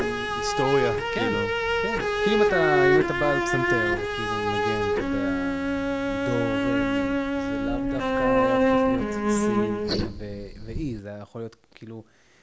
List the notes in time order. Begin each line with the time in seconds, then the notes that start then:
0.00 G#4
0.99 A#4
2.00 G#4
2.49 F#4
3.02 F4
3.96 G#4
4.99 C#4
7.99 C4
8.99 G#3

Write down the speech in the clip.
היסטוריה, כן. כאילו. כן. כאילו אם אתה, אם אתה בא על פסנתר וכאילו מנגן, אתה יודע, דו, רה, מי, זה לאו דווקא היה הופך להיות C, D ו- ו-E, זה היה יכול להיות כאילו